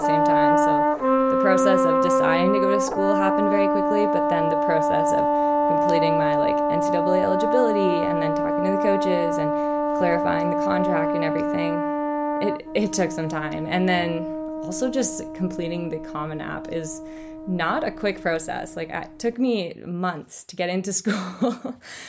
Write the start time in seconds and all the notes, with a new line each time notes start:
0.00 D4
0.97 C4
2.92 D4
12.59 D#4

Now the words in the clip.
same time. So the process of deciding to go to school happened very quickly, but then the process of completing my like NCAA eligibility and then talking to the coaches and clarifying the contract and everything, it it took some time. And then also just completing the Common App is not a quick process. Like it took me months to get into school.